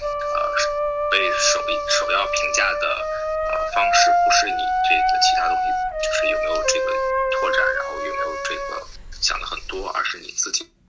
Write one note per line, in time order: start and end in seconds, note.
0.00 2.96 D5
2.96 3.70 D#5
3.70 4.43 F5
4.43 5.91 F#5
5.91 6.63 D#5
6.63 7.73 C5
7.73 8.84 C#5